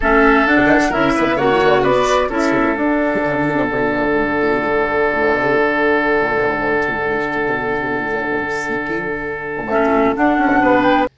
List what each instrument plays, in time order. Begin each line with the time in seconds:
0.00 bassoon A3, clarinet C#4, oboe A4, flute E5
0.46 bassoon D4, clarinet D4, flute F#5
0.89 bassoon C#4, clarinet E4, oboe A#4, flute E5
1.14 bassoon B3, oboe B4
1.36 bassoon A#3, clarinet F#4, oboe C#5, flute F#5
1.82 bassoon B3, oboe B4, flute D5
2.29 bassoon C#4, clarinet E4, oboe A4
2.35 flute E5
2.76 bassoon D4, clarinet D4, flute F#5
3.69 bassoon D3
9.68 bassoon A3, clarinet C#4, flute E5
10.15 clarinet D4, bassoon D4, flute F#5
10.37 bassoon C#4
10.61 bassoon B3, oboe B4
10.82 flute G5